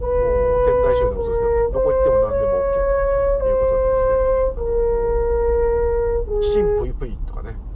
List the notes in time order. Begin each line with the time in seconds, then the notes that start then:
0.00 B4
1.15 A#4
1.72 C5
2.28 C#5
3.40 C5
4.57 A#4
6.27 G#4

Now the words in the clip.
もう天台宗でもそうですけどどこ行っても何でも OK ということでですね。あのもう「チチンプイプイ」とかね